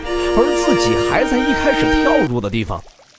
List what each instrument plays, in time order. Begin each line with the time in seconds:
0.00 cello A#3, violin D5 A#5
0.06 viola F4
1.13 cello D#4, viola D#4, violin A#4 G5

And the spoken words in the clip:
而自己还在一开始跳入的地方。